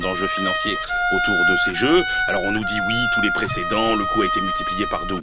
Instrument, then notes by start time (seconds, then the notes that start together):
oboe
0.00 D#5
0.88 F5
1.72 F#5
2.62 F5
3.48 D#5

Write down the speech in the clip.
d'enjeux financiers autour de ces jeux. Alors on nous dit oui, tous les précédents, le coût a été multiplié par deux ou